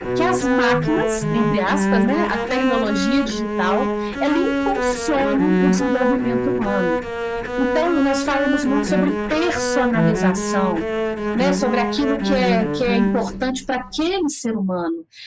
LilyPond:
\new Staff \with { instrumentName = "cello" } { \time 4/4 \tempo 4 = 145 b,4 b4 a4 gis4 | g4 gis8 ais8 c'4 cis'4 | gis2 cis'4. b8 | ais8 gis8 fis4 b4 b,4 |
b4 ais4 b4 cis'4 | d'4 gis8 fis8 gis8 ais8 b4 | e8 fis8 gis4 a4 gis8 fis8 | gis4 a8 g8 fis8 d8 g4 | }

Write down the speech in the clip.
Que as máquinas, entre aspas, né, a tecnologia digital, ela impulsione o desenvolvimento humano. Então, nós falamos muito sobre personalização, né, sobre aquilo que é, que é importante para aquele ser humano.